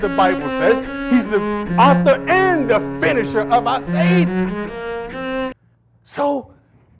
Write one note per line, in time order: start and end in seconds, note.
0.01 0.41 C#4
0.41 0.83 C4
0.86 1.24 C#4
1.24 1.66 G#3
1.68 2.09 F3
2.12 3.86 C#3
3.86 4.27 F3
4.27 4.48 F#3
4.48 4.68 G#3
4.68 5.09 A#3
5.13 5.52 C4